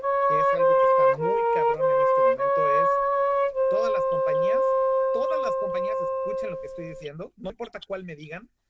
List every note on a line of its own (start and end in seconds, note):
0.00 0.56 C#5
0.56 1.15 C5
1.17 1.76 A#4
1.78 2.36 C5
2.36 3.51 C#5
3.51 7.04 C5